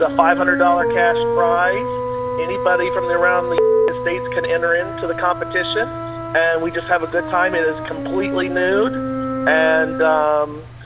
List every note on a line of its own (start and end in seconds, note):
0.00 0.78 C#4
0.78 1.57 A#3
1.60 4.76 B3
4.78 7.14 E4
7.14 7.90 D#4
7.90 8.67 C#4
8.67 10.25 C4